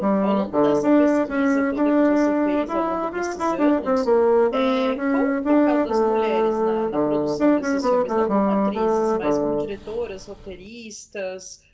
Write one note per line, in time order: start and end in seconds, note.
0.00 0.46 G3
0.51 0.82 D3
0.82 1.27 D4
1.28 1.74 C#4
1.75 2.67 D4
2.67 3.12 E4
3.12 3.35 F4
3.38 3.57 E4
3.57 3.80 D4
3.84 4.05 C4
4.05 4.51 A#3
4.51 4.96 C4
4.96 5.41 C#4
5.44 5.88 D4
5.88 6.91 A3
6.91 7.37 D3
7.38 7.61 D4
7.61 7.81 C#4
7.81 8.04 B3
8.08 8.28 A3
8.28 8.73 G3
8.73 9.19 A3
9.21 9.66 D3